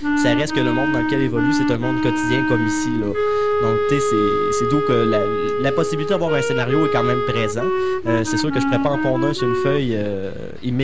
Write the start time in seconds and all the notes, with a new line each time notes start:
0.00 D4
0.46 D#4
1.32 D4
1.79 D#4
3.11 G#4
6.23 A#4
6.66 G#4
7.56 F#4
8.02 E4
8.23 D#4
8.45 C#4
8.89 D#4
9.11 E4
9.34 F#4